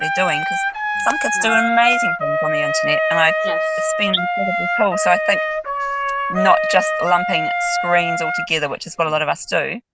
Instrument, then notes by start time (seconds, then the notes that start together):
trumpet
0.00 G5
0.73 G#5
1.47 F5
2.19 D#5
4.16 F5
4.91 D#5
5.64 C#5
6.34 D#5
7.06 F5